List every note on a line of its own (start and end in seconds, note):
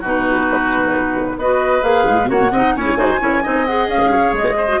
0.00 1.36 B2
0.00 1.41 D#4
0.00 1.36 F#4
0.00 1.39 B4
1.36 1.82 B3
1.36 1.81 F#4
1.36 2.29 B4
1.36 1.83 D#5
1.81 2.05 A#3
1.81 2.26 G#4
1.81 2.29 F5
2.06 2.28 G#3
2.26 2.52 A#3
2.26 2.49 F#4
2.26 2.51 C#5
2.26 2.75 F#5
2.51 2.74 C4
2.51 2.78 D#4
2.51 2.74 D#5
2.75 2.97 C#4
2.75 2.96 E4
2.75 2.98 C#5
2.75 3.65 G#5
2.96 3.20 D#4
2.96 3.19 F#4
2.96 3.20 C5
3.19 3.43 C#4
3.19 3.42 E4
3.19 3.42 C#5
3.42 3.87 C4
3.42 3.65 D#4
3.42 4.10 D#5
3.65 4.67 G#4
3.65 3.88 F#5
3.87 4.32 C#4
3.87 4.34 F5
4.10 4.56 C#5
4.32 4.77 G#3
4.32 4.80 D#5
4.56 4.79 C5
4.67 4.79 F#4